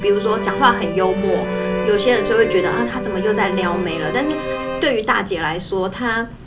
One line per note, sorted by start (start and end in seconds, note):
0.00 0.97 G3
0.00 0.97 G4
0.00 0.94 B4
0.00 3.86 D5
0.97 1.92 F#3
0.97 1.44 A4
0.97 1.92 A4
1.44 1.92 B4
1.92 2.89 D3
1.92 2.38 G4
1.92 2.89 C5
2.38 2.86 F#4
2.89 3.86 G3
2.89 4.82 G4
2.89 3.87 B4
3.86 4.82 C4
3.86 4.82 C5
3.86 4.82 D#5